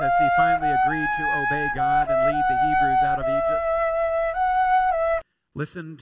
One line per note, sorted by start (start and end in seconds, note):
0.00 0.58 F5
0.59 0.88 F#5
0.88 1.75 G#5
1.75 2.04 F#5
2.06 2.32 E5
2.32 3.18 F#5
3.19 4.33 E5
4.33 4.91 F#5
4.91 5.20 E5